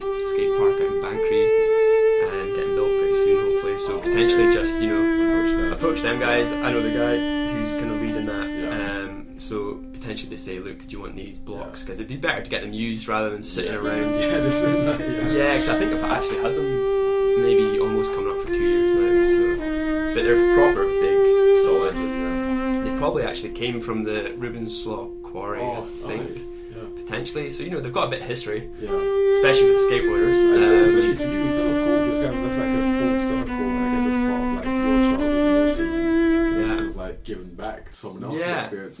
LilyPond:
\new Staff \with { instrumentName = "viola" } { \time 4/4 \tempo 4 = 52 g'4 a'4 g'4. f'8 | e'4 d'2. | c'1 | d'4 dis'4 g'2 |
f'4 dis'8 f'8 g'4 c'4 | f'1~ | f'4 g'4 f'4 d'4 | c'4 b4 c'8 d'8 e'4 | }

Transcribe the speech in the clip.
skate park out in Banchory. Um, getting built pretty soon, hopefully. So Oh, potentially, okay. just you know, Approach them. approach them guys. I know the guy who's kind of leading that. Yeah. Um, so potentially they say, look, do you want these blocks? Because it'd be better to get them used rather than sitting yeah, around. Yeah, just in that. Yeah. Yeah, because I think I've actually had them maybe almost coming up for two years now. Oh, so, oh, but they're proper big, solid. Imagine, yeah. They probably actually came from the Rubislaw quarry, I Oh, think, aye. Yeah. potentially. So you know they've got a bit of history, Yeah. Especially for the skateboarders. Um, Especially for you, it's kind of cool because kind of that's like a full circle, and I guess that's part of like your childhood and your teens. Yeah. It's kind of like giving back to someone else's yeah, experience.